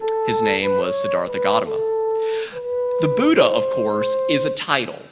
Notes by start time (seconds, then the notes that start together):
0.00 A4
0.61 B4
0.82 C#5
1.26 B4
1.64 A4
2.52 B4
3.34 C5